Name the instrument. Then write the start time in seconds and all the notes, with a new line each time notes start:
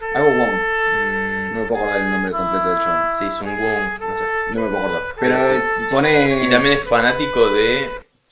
oboe
0.00 A4
1.73 G#4
2.31 E4
3.44 G#4
3.99 A4
4.56 B4
5.16 A4
6.01 B4
6.29 C#5
6.85 B4